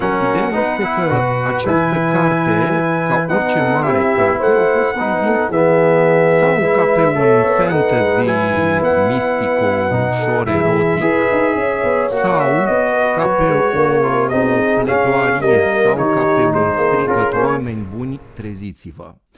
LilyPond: <<
  \new Staff \with { instrumentName = "trumpet" } { \time 4/4 \tempo 4 = 109 fis''2. gis''4~ | gis''2 fis''4 e''4 | fis''2 e''2~ | e''2 fis''4 gis''4 |
fis''2. e''4~ | e''2 fis''8 e''8 dis''4 | cis''2 dis''4 f''4 | dis''4 cis''4 c''4 ais'8 c''16 cis''16 | }
  \new Staff \with { instrumentName = "horn" } { \time 4/4 ais'4 b'2.~ | b'2~ b'8 a'8 g'4 | c''4 b'8 a'8 gis'2 | b'4 cis''4 b'2~ |
b'2~ b'8 a'8 gis'4 | b'4 cis''2~ cis''8 b'8~ | b'4 ais'4 gis'2 | ais'4 g'4 gis'2 | }
  \new Staff \with { instrumentName = "trombone" } { \time 4/4 cis'4 dis'8 e'8 fis'4 e'4~ | e'2 dis'4 e'4~ | e'4 dis'4 b2 | e'4 a'4 dis'4 e'4~ |
e'2 dis'4 e'4 | gis'2 fis'2~ | fis'4. f'8 dis'4 cis'4 | ais4 dis'2 f'8 cis'8 | }
  \new Staff \with { instrumentName = "tuba" } { \time 4/4 fis4 b4 b,4 e4~ | e2 b4 c'8 b8 | a4 b4 e2 | gis4 a8 b8 a8 gis8 fis8 e8 |
b2 b,4 e4 | e'8 dis'8 cis'8 b8 ais4 b4 | fis8 gis8 ais4 c'4 cis'4 | g4 dis4 gis8 ais8 cis'8 ais8 | }
>>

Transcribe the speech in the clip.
Ideea este că această carte, ca orice mare carte, o poți privi sau ca pe un fantasy mistico ușor erotic, sau ca pe o pledoarie sau ca pe un strigăt oameni buni, treziți-vă.